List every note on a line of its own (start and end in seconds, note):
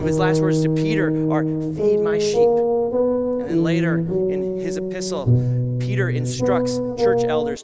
0.00 1.73 D#3
1.77 2.33 G#3
2.33 2.91 A#3
2.91 3.48 B3
3.48 4.07 E3
4.08 5.25 F#3
5.25 6.39 B2
6.39 6.97 B3
6.97 7.55 A#3